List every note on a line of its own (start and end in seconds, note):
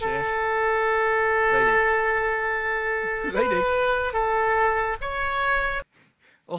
0.00 3.33 A4
3.34 4.12 B4
4.12 4.96 A4
5.00 5.82 C#5